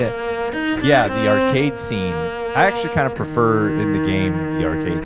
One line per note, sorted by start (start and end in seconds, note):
0.00 0.53 A#3
0.53 0.79 D#4
0.80 1.07 D4
1.07 1.56 C4
1.56 3.16 A#3
3.17 5.03 D#3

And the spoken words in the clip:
uh, yeah, the arcade scene. I actually kind of prefer in the game the arcade